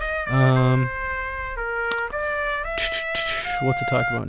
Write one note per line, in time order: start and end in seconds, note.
0.00 0.25 D#5
0.25 0.52 D5
0.55 1.56 C5
1.56 2.09 A#4
2.12 2.64 D5
2.64 3.43 E5
3.44 4.19 F5